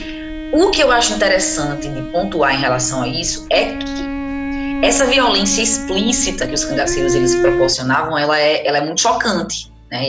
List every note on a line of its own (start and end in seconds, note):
0.00 3.52 D#4
3.52 6.39 C#4
6.40 6.84 D#4
6.84 7.72 F4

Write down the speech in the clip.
O que eu acho interessante de pontuar em relação a isso é que essa violência explícita que os cangaceiros eles proporcionavam, ela é, ela é muito chocante, né?